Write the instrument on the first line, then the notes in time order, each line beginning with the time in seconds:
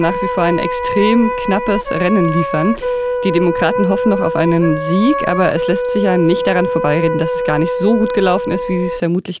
flute
0.00 B4
1.85 C#5
2.80 B4
4.60 C#5
5.54 B4